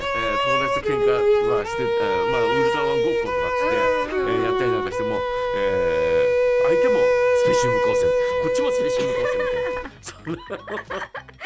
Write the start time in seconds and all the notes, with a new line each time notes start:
0.00 C#5
0.83 G#4
1.64 A#4
3.25 B4
4.11 F#4
4.91 B4